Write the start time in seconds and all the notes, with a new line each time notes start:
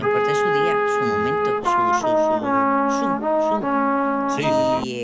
0.01 G#4
1.64 F4
2.01 D#4
2.42 C#4
3.21 D#4
3.61 C#4
4.41 D#4